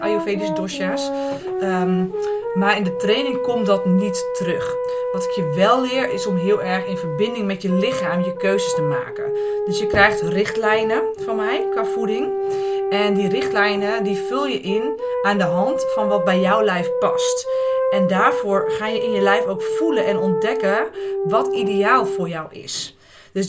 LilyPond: \new Staff \with { instrumentName = "horn" } { \time 4/4 \tempo 4 = 86 e'8 dis'8 cis'4 fis'4 gis'8 ais'8 | b'1~ | b'2. c''4 | b'4 gis'2 a'4 |
g'1~ | g'4 a'8 b'8 c''2 | b'4 c''4 b'8 a'8 b'4 | a'2 g'2 | }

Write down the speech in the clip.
Ayurvedische dosha's. Um, maar in de training komt dat niet terug. Wat ik je wel leer is om heel erg in verbinding met je lichaam je keuzes te maken. Dus je krijgt richtlijnen van mij qua voeding. En die richtlijnen die vul je in aan de hand van wat bij jouw lijf past. En daarvoor ga je in je lijf ook voelen en ontdekken wat ideaal voor jou is. Dus